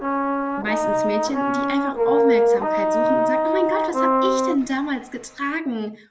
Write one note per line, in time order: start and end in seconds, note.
0.00 0.65 C#4
0.66 1.31 D#4
1.32 1.95 C#4
1.95 2.60 A#3
2.62 3.92 D#4
3.92 4.57 C4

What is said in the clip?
meistens Mädchen, die einfach Aufmerksamkeit suchen und sagen, oh mein Gott, was habe ich denn damals getragen?